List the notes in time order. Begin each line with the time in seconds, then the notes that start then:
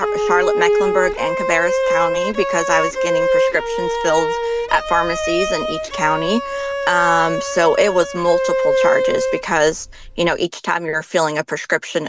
0.00 G#4
1.16 C5
2.34 C#5
2.94 C5
3.55 A#4
4.68 D#5
5.90 C#5
8.24 C5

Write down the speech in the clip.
Charlotte, Mecklenburg, and Cabarrus County because I was getting prescriptions filled at pharmacies in each county. Um, so it was multiple charges because, you know, each time you're filling a prescription